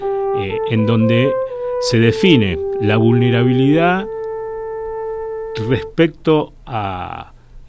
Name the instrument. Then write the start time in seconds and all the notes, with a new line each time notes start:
horn
0.00 G4
0.48 A4
0.75 B4
0.99 C5
1.48 B4
1.99 A4
2.47 G4
3.95 A4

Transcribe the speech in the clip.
en donde se define la vulnerabilidad respecto a